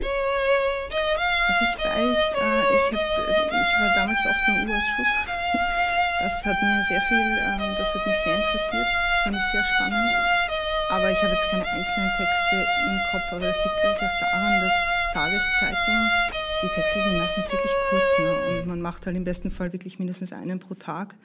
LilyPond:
\new Staff \with { instrumentName = "violin" } { \time 4/4 \tempo 4 = 103 cis''4. dis''8 f''4 dis''4 | cis''4 dis''4 f''4 g''4 | gis''4 f''2 g''4~ | g''4 dis''2 f''4 |
fis''4 f''4 dis''2 | f''2. dis''4 | f''2 fis''4 f''4 | dis''2 cis''2 | }